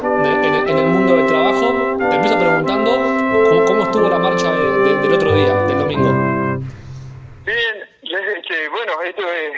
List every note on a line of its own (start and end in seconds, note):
0.00 0.66 B3
0.00 0.66 D4
0.00 3.30 G4
0.00 0.65 D5
0.65 1.99 C4
0.65 2.00 C4
0.65 1.97 E5
1.99 2.65 B3
1.99 2.61 D4
1.99 2.65 F5
2.61 5.25 C4
2.61 3.31 C4
2.61 3.96 E5
3.30 3.96 A3
3.30 4.60 A4
3.96 4.62 F3
3.96 5.94 D5
4.60 5.27 G3
4.60 5.59 G4
5.27 5.93 G2
5.27 5.93 B3
5.59 5.92 F4
5.94 6.63 C3
5.94 6.61 G3
5.94 6.59 E4
5.94 6.60 C5